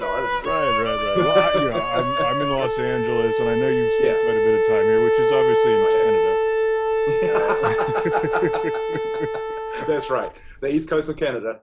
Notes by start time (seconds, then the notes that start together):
0.00 B4
0.44 C#5
0.85 D5
1.72 C#5
2.59 A4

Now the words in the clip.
are. I don't know. Right, right, right. Well, I, you know, I'm I'm in Los Angeles, and I know you've spent Yeah. quite a bit of time here, which is obviously in I. Canada. That's right. The east coast of Canada,